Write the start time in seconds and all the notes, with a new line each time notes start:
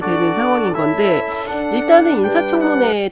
0.00 D4 F#4 A4 D5
0.74 C#4 E4 E5
1.46 D4 F#5
2.23 G3 B4 G5
2.60 F#5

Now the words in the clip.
되는 상황인 건데 일단은 인사청문회